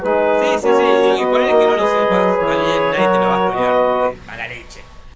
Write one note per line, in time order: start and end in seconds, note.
0.00 0.61 G#3
0.00 0.62 D#4
0.00 0.59 G#4
0.00 0.60 B4
0.59 1.17 A#3
0.59 1.20 C#4
0.59 1.76 F#4
0.59 1.17 C#5
1.17 1.47 B3
1.17 2.34 D#5
1.47 1.78 A#3
1.47 1.76 D#4
1.77 2.07 G#3
1.77 2.95 G#4
1.77 2.94 B4
2.08 2.38 F#3
2.36 2.96 E3
2.36 3.53 C#5
2.94 3.54 F#3
2.94 4.13 F#4
2.94 3.53 A#4
3.53 4.12 B2
3.53 4.14 B4
3.53 4.11 D#5